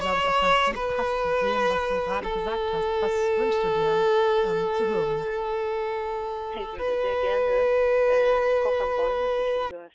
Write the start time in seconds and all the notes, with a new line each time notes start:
0.00 C#5
0.75 B4
2.23 A4
6.78 B4